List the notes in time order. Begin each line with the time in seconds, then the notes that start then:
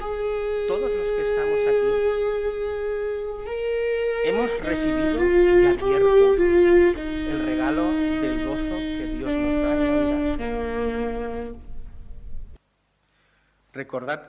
0.00 G#4
3.46 A#4
4.63 D#4
5.18 F4
5.80 G4
6.37 F4
6.95 D#4
9.24 D4
10.38 A#3